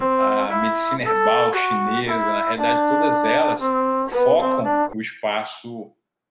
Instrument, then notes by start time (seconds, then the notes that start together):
trombone
0.00 C4
0.49 E4
1.05 A4
1.53 F#4
2.08 E4
2.57 D4
3.59 C4
4.12 B3
4.41 C4
4.63 D4